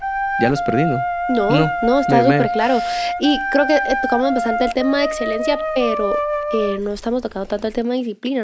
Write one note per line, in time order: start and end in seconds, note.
0.00 0.51 G5
0.54 3.22 F5
3.22 4.22 G5
4.22 4.73 F5
4.76 5.78 D#5
5.78 6.80 D5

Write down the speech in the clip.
ya los perdí, ¿no? No, no, está súper claro. Y creo que eh, tocamos bastante el tema de excelencia, pero eh, no estamos tocando tanto el tema de disciplina.